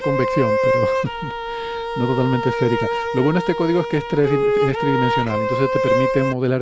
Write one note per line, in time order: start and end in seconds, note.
0.00 1.05 C5
1.05 4.21 A#4
4.23 4.73 G#4
4.73 5.26 A#4
5.28 6.33 C5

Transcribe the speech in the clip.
convección, pero no totalmente esférica. Lo bueno de este código es que es, tres, es tridimensional, entonces te permite modelar